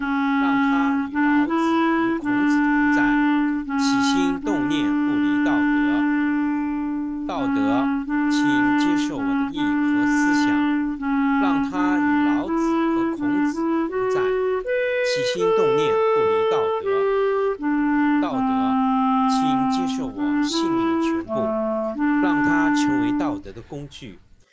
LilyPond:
\new Staff \with { instrumentName = "clarinet" } { \time 4/4 \tempo 4 = 82 cis'4. d'8 e'4 d'4~ | d'4 cis'4 d'2~ | d'2 cis'4 d'4~ | d'8 cis'8 d'2 cis'4 |
d'4 e'4 d'8 e'8 fis'4 | b'4 a'2 g'4 | d'4 c'2~ c'8 d'8 | e'4 a4 d'2 | }